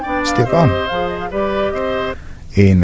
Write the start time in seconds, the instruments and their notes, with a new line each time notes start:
0.00 bassoon B3, clarinet D4, oboe D5, flute G5
0.26 flute F5
0.44 bassoon C4, clarinet G4, oboe C5, flute D#5
0.87 bassoon F3, clarinet G#4, flute F5
1.08 flute D#5
1.19 flute F5
1.30 bassoon G3, clarinet G4, oboe B4, flute D5
1.70 bassoon C4, oboe C5, flute D#5